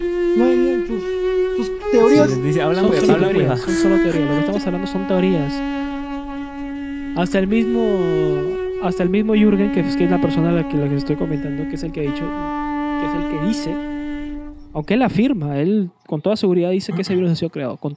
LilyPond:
\new Staff \with { instrumentName = "viola" } { \time 4/4 \tempo 4 = 132 f'2 fis'2 | gis'4 fis'2. | e'4 d'4 cis'2~ | cis'1~ |
cis'8 fis'2.~ fis'8~ | fis'8 cis'2.~ cis'8~ | cis'2~ cis'8 d'4.~ | d'1 | }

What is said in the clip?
No, no, sus, sus teorías Sí, dice, hablan son, solo hablan teorías, son solo teorías. Lo que estamos hablando son teorías. Hasta el mismo, hasta el mismo Jürgen, que es, que es la persona a la que les estoy comentando, que es el que ha dicho, que es el que dice, aunque él afirma, él con toda seguridad dice que ese virus ha sido creado, con